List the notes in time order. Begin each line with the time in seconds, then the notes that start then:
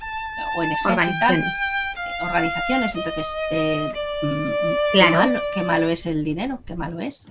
0.00 A5
0.96 G5
1.95 F5
2.94 D#5
3.94 D5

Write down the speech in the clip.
ONGs organizaciones. y tal, organizaciones. Entonces, eh, mm, qué, malo, es el dinero, qué malo es.